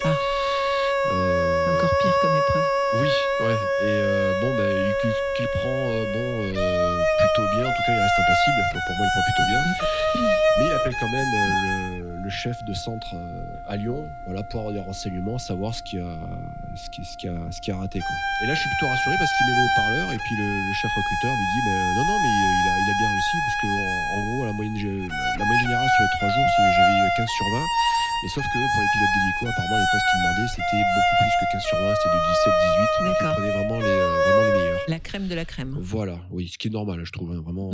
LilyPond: \new Staff \with { instrumentName = "violin" } { \time 4/4 \tempo 4 = 55 cis''1~ | cis''2 dis''4 f''4 | fis''4 dis''4 gis''4 f''4~ | f''1~ |
f''8 g''2 gis''4.~ | gis''2. fis''16 gis''16 fis''8 | f''4 ais''4 gis''4 fis''4 | f''4 dis''2 cis''4 | }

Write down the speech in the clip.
Ah. C'est encore pire comme épreuve. Oui, ouais. Et euh, bon, ben, il- qu'il prend euh, bon euh, plutôt bien. En tout cas, il reste impassible. Donc pour moi, il prend plutôt bien. Mais il appelle quand même le, le chef de centre à Lyon, voilà, pour avoir des renseignements, savoir ce qui a, ce qui, ce qui a, ce qui a raté, quoi. Et là, je suis plutôt rassuré parce qu'il met le haut-parleur et puis le, le chef recruteur lui dit, mais non, non, mais il, a, il a bien réussi parce que en, en gros, la moyenne, la moyenne générale sur les trois jours, c'est j'avais 15 sur 20. Mais sauf que pour les pilotes d'hélico, apparemment, les postes qu'ils demandaient, c'était beaucoup plus que 15 sur 20, c'était de 17, 18. Donc ils D'accord. prenaient vraiment les, euh, vraiment les meilleurs. La crème de la crème. Voilà, oui, ce qui est normal, je trouve, hein, vraiment.